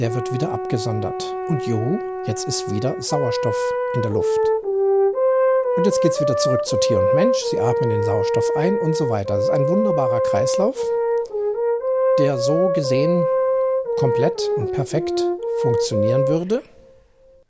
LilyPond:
\new Staff \with { instrumentName = "horn" } { \time 4/4 \tempo 4 = 117 fis'1~ | fis'2 b'2 | a'4 g'4 c''4 b'8 c''8 | d''4 c''4. ais'4.~ |
ais'2 c''2~ | c''4 ais'4 gis'8 ais'8 c''4 | cis''4 c''2 ais'4 | gis'8 fis'8 f'4 ais'4 c''4 | }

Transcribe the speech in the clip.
der wird wieder abgesondert. Und juhu, jetzt ist wieder Sauerstoff in der Luft. Und jetzt geht es wieder zurück zu Tier und Mensch. Sie atmen den Sauerstoff ein und so weiter. Das ist ein wunderbarer Kreislauf, der so gesehen komplett und perfekt funktionieren würde,